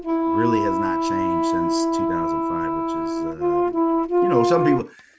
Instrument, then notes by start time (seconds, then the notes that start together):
saxophone
0.00 E4
3.35 F4
3.70 E4
4.06 F4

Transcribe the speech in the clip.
really has not changed since 2005, which is, uh, you know, some people,